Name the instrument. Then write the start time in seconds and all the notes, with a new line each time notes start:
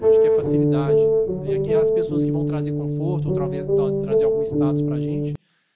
tuba
0.01 A3
0.44 D3
0.86 A3
1.26 F#3
1.46 G3
1.67 A3
2.08 D3
3.27 F#3
3.67 G3
4.08 A3
4.51 D3